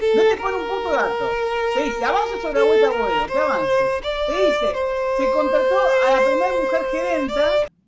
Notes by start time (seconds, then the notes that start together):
0.00 A4
0.38 A#4
2.54 A4
2.91 A#4
3.28 C5
4.03 D5
4.73 C5
7.28 D5